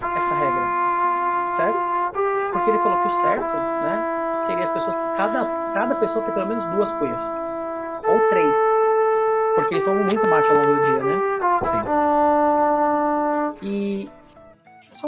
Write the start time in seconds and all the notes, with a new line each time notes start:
0.01 F4
2.14 G4
2.52 F4
3.39 E4
8.03 A4
9.72 G4
10.15 A4
11.00 G4
11.41 F4
11.64 E4
11.86 D4